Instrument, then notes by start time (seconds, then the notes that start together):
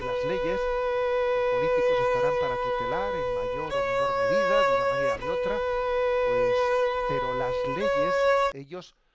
violin
0.00 B4
3.70 C#5
5.21 B4
7.80 C#5